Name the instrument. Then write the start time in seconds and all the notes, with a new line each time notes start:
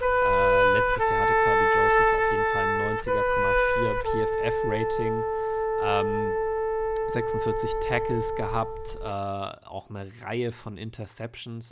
oboe
0.00 B4
0.98 A4
3.06 B4
4.04 A4